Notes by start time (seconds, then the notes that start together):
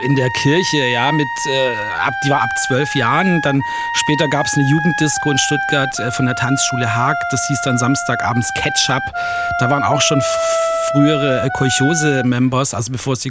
0.00 A#5
1.97 G5
2.76 G#5
3.58 A#5
4.35 G#5
5.13 G5
5.95 F5
8.31 G5
9.12 F5
9.89 E5
11.47 F#5